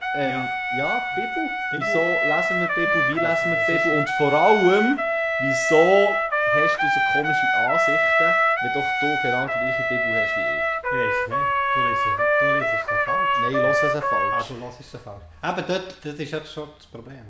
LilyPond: \new Staff \with { instrumentName = "trumpet" } { \time 4/4 \tempo 4 = 133 fis''1 | e''2 d''4 e''4~ | e''4 fis''2 e''4~ | e''2 d''4 g''4 |
fis''4 e''2 fis''4~ | fis''4 e''2. | b'4 cis''2 d''4 | e''8 d''8 cis''4 d''4 cis''4 | }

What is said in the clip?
Ähm, ja. Ja. Bibel. Bibel. Wieso lesen wir Bibel? Wie lesen wir Bibel? Und vor allem, wieso hast du so komische Ansichten, wenn doch du genau die gleiche Bibel hast wie ich? Ich weiß nicht. Du liest, du liest es falsch. Nein, los es falsch. Ah, du lässt es falsch. Aber dort, das ist jetzt schon das Problem.